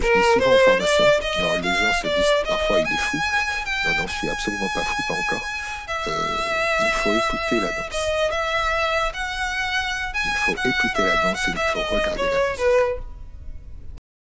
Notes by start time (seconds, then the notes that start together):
0.01 A#4
0.39 C5
0.79 D5
1.21 D#5
1.62 F5
2.03 D5
2.45 D#5
2.85 G#5
3.65 G5
4.07 G#5
5.87 E5
7.91 D#5
8.31 E5
9.13 F#5
10.13 G#5
10.57 F#5
10.94 E5
11.34 F#5
11.56 E5
11.74 D#5
12.16 C#5
12.57 B4